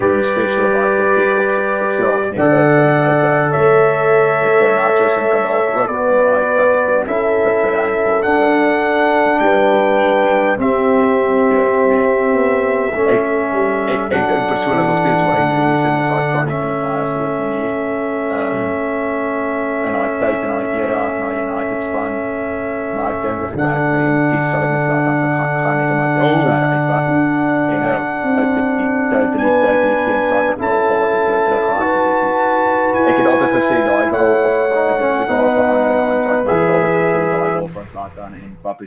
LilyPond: <<
  \new Staff \with { instrumentName = "trumpet" } { \time 4/4 \tempo 4 = 51 d''2 fis''4 e''4~ | e''4 d''4 e''4 fis''4 | g''4 e''2. | fis''2 e''2~ |
e''1 | fis''1~ | fis''4 gis''4 a''2 | gis''4 fis''2 e''4 | }
  \new Staff \with { instrumentName = "horn" } { \time 4/4 b'2 d''4 cis''4~ | cis''4 b'4 a'2 | b'4 g'2 a'4~ | a'1~ |
a'1~ | a'1~ | a'4 b'4 a'4 b'4~ | b'4 cis''4 b'2 | }
  \new Staff \with { instrumentName = "trombone" } { \time 4/4 g'2 a'2~ | a'4 fis'4 e'4 d'4~ | d'4 c'2 cis'4 | d'2 cis'2~ |
cis'1 | d'1~ | d'2 e'4 fis'4~ | fis'8 e'4 dis'16 cis'16 dis'4 gis'4 | }
  \new Staff \with { instrumentName = "tuba" } { \time 4/4 g2 d4 a4~ | a4 b4 cis'4 d'4 | g4 c'4. b8 a8 g8 | fis8 e8 d4 a2~ |
a1 | d2. d'4 | c'4 b4 cis'4 dis'4 | e'4 a4 b4 e4 | }
>>